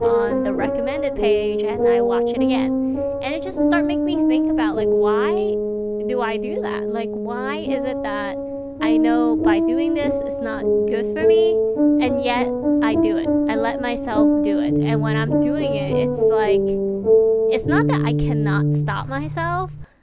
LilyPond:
\new Staff \with { instrumentName = "tuba" } { \time 4/4 \tempo 4 = 102 ais8 c'8 cis'4 gis4 ais4 | c'4 cis'4 d'4 dis'4 | gis1~ | gis4 cis'2 dis'4 |
e'4 cis'4 gis4 a4 | d'8 cis'8 b8 d'8 e'8 d'8 cis'4 | d'4 d4 d'8 cis'8 b8 a8 | g4 a4 d2 | }